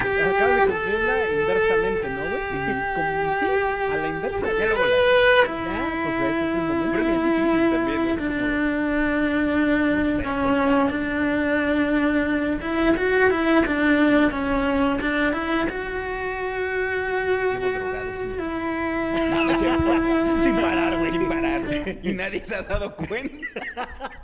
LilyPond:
\new Staff \with { instrumentName = "cello" } { \time 4/4 \tempo 4 = 88 g'4 a'2 g'4~ | g'2~ g'8 a'8 b'4 | e'1 | d'2. cis'4 |
d'2~ d'8 e'8 fis'8 e'8 | d'4 cis'4 d'8 e'8 fis'4~ | fis'2. e'4~ | e'2.~ e'8. d'16 | }